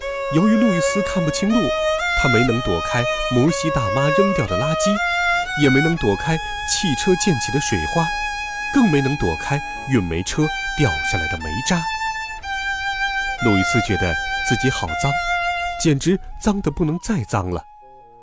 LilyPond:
\new Staff \with { instrumentName = "violin" } { \time 4/4 \tempo 4 = 121 cis''2. dis''4 | f''4 dis''2 cis''4~ | cis''4 dis''4 f''4 fis''4 | gis''1~ |
gis''1~ | gis''4 g''2 a''4~ | a''4 g''2 f''4 | g''2 f''2 | }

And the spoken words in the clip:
由于路易斯看不清路。他没能躲开摩西大妈扔掉的垃圾，也没能躲开汽车溅起的水花，更没能躲开运煤车掉下来的煤渣。路易斯觉得自己好脏，简直脏得不能再脏了。